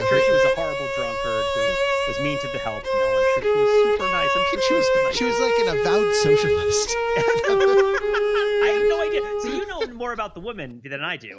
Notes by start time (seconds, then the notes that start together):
0.00 C5
0.55 C#5
2.84 C5
3.42 G#4
3.99 C#5
4.56 C5
5.15 A#4
5.71 G#4
6.87 A#4
7.44 G4
8.00 G#4